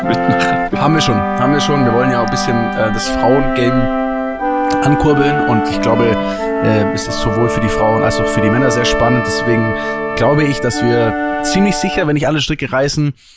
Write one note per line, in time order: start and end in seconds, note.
0.00 0.67 F3
0.00 0.68 C4
0.00 0.70 A4
0.00 0.69 F5
0.70 3.01 G3
0.70 3.04 B3
0.70 5.04 G4
0.70 3.04 D5
3.01 4.35 C4
3.01 4.38 C4
3.01 4.38 E5
4.38 5.05 B3
4.38 6.38 D4
4.38 5.05 G5
5.04 5.71 A3
5.04 5.71 F#4
5.04 5.70 F#5
5.70 6.36 G3
5.70 6.38 B4
5.70 7.04 E5
6.36 7.02 A3
6.36 7.03 C#4
6.36 12.05 A4
7.02 10.69 D3
7.02 10.70 A3
7.02 10.69 D5
10.69 12.04 D4
10.69 12.06 D4
10.69 12.02 F#5